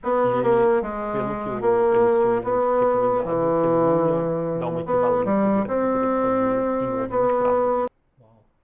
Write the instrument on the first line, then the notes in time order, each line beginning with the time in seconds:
bassoon
0.03 B3
0.43 A#3
0.81 G#3
1.61 A#3
2.43 B3
3.24 E3
4.85 B3
5.24 G3
5.67 C4
7.10 B3